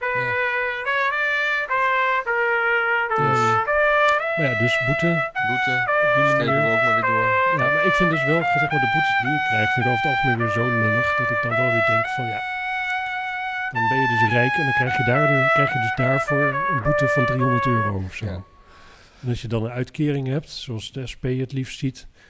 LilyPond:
\new Staff \with { instrumentName = "trumpet" } { \time 4/4 \tempo 4 = 107 b'4. cis''8 d''4 c''4 | ais'4. a'4 d''4 e''8~ | e''4. fis''4 d''4 e''8~ | e''8 c''4 d''4 e''8 f''8 g''8~ |
g''8 fis''4 g''4 d''4.~ | d''8 e''4 fis''2~ fis''8~ | fis''8 a''4 gis''4 fis''8 e''4 | fis''8 e''8 d''8 cis''8 d''4 cis''4 | }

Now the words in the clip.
Ja. Dus Ehm, maar ja, dus boete boete, op die manier. we ook maar weer door. Ja, maar ik vind dus wel, zeg maar, de boetes die ik krijg, vind ik over het algemeen weer zo lullig. Dat ik dan wel weer denk van ja, dan ben je dus rijk en dan krijg je, daar de, krijg je dus daarvoor een boete van 300 euro of zo. Ja. En als je dan een uitkering hebt, zoals de SP het liefst ziet,